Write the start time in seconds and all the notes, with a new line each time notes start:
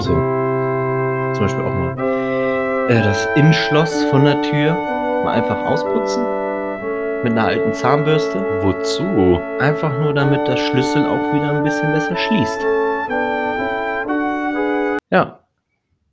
0.00 C3 E4 G4 C5
1.95 C4 G4 C5 E5
2.92 C#4 E4 A4 G5
3.89 D4 F#5
4.87 B3 B4
5.83 G3 E5
6.79 A3 C#4 A4
10.17 D4 F#5
11.64 G5
12.10 C#4 E4 A5
12.58 A3 C#4
13.07 B3 D4 G5
13.56 C#4 E4
14.04 D4 F#4 F#5
14.52 G#4 B4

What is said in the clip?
So. Zum Beispiel auch mal äh, das Innenschloss von der Tür mal einfach ausputzen. Mit einer alten Zahnbürste. Wozu? Einfach nur, damit der Schlüssel auch wieder ein bisschen besser schließt. Ja,